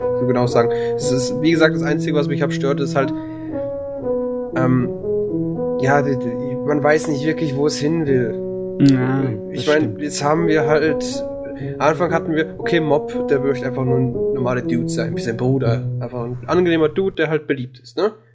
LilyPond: \new Staff \with { instrumentName = "tuba" } { \time 4/4 \tempo 4 = 119 b4 ais4 b4 e4~ | e2 dis'4 cis'4 | b4 e8 fis8 gis8 e8 b4~ | b1 |
fis1~ | fis8 gis8 ais8 b8 cis'4 cis4 | fis4 ais4 b4. ais8 | gis8 fis8 e4 fis4 b,4 | }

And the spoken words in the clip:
so genau sagen. Es ist, wie gesagt, das Einzige, was mich abstört, ist halt, ähm, ja, die, die, man weiß nicht wirklich, wo es hin will. Ja, ich meine, jetzt haben wir halt. Anfang hatten wir, okay, Mob, der möchte einfach nur ein normaler Dude sein, wie sein Bruder. Einfach ein angenehmer Dude, der halt beliebt ist, ne?